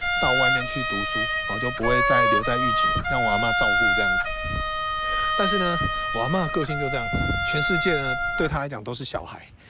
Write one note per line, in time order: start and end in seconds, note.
0.00 0.59 F5
0.59 1.80 D#5
1.82 2.42 C#5
2.42 3.02 D#5
3.03 4.24 F5
4.24 6.66 D#5
6.67 8.49 F5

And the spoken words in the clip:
到外面去读书，然后就不会再留在狱警，让我阿妈照顾这样子。但是呢，我阿妈个性就这样，全世界呢对他来讲都是小孩，